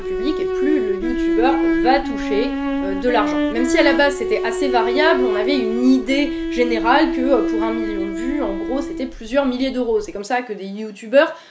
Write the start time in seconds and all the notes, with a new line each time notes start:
0.00 F#4
1.01 E4
2.02 C#4
3.06 D4
3.55 E4
4.02 F#4
6.08 E4